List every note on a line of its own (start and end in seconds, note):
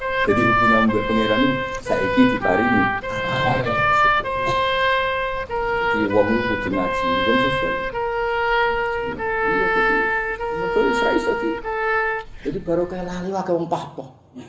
0.00 0.28 C5
0.28 0.88 D5
0.88 1.79 C5
1.85 2.40 B4
2.40 3.01 G4
3.02 3.63 C5
3.64 4.23 D5
4.23 5.45 C5
5.49 6.08 A#4
6.08 6.70 B4
6.72 7.93 C5
7.93 9.15 A#4
9.18 10.38 A4
10.38 11.61 A#4
11.63 12.24 A4